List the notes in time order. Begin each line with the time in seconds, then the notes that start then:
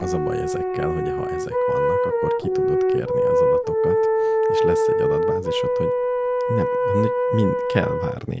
0.00 F#4
1.50 B4
2.10 A#4
2.42 F#4
3.05 B4
3.64 A4
5.44 B4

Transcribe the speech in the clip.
az a baj ezekkel, hogy ha ezek vannak, akkor ki tudod kérni az adatokat, és lesz egy adatbázisod, hogy nem, mind kell várni